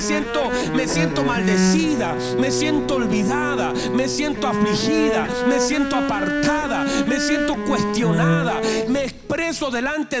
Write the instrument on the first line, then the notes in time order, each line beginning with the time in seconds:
cello
0.00 G#3
0.22 A#3
0.45 B3
0.65 D#3
0.93 E3
1.10 C#3
1.34 F#3
1.81 B2
4.36 G#3
4.79 A3
5.26 B3
5.71 C#4
6.15 D4
6.64 C#4
7.07 D4
7.54 G#3
8.02 E3
8.47 A3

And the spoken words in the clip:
siento, me siento maldecida, me siento olvidada, me siento afligida, me siento apartada, me siento cuestionada. Me expreso delante